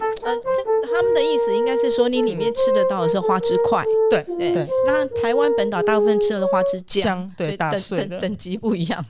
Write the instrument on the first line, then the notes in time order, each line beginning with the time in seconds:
horn
0.00 A4
0.22 A#4
0.44 C5
0.65 A4
0.86 A#4
2.13 A4
2.37 A#4
2.55 C5
2.97 A#4
3.20 A4
3.39 A#4
3.82 A4
4.27 F4
4.67 C5
5.11 A#4
5.74 G#4
6.35 C#5